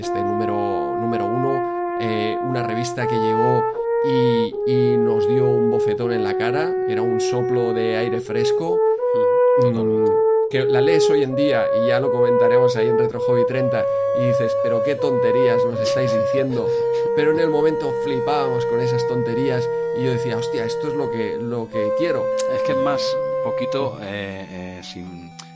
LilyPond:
\new Staff \with { instrumentName = "horn" } { \time 4/4 \tempo 4 = 80 f'1 | a'4 ais'4 gis'2 | fis'2. gis'8 a'8 | b'4 a'4 gis'4 cis''4 |
b'4 a'8 b'8 cis''2 | b'4 cis''4 ais'2~ | ais'1~ | ais'4 c''2. | }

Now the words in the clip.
Este número, número uno, eh, una revista que llegó y, y, nos dio un bofetón en la cara, era un soplo de aire fresco, mm, que la lees hoy en día y ya lo comentaremos ahí en Retro Hobby 30 y dices, pero qué tonterías nos estáis diciendo. Pero en el momento flipábamos con esas tonterías y yo decía, hostia, esto es lo que, lo que quiero. Es que es más poquito eh, eh, sin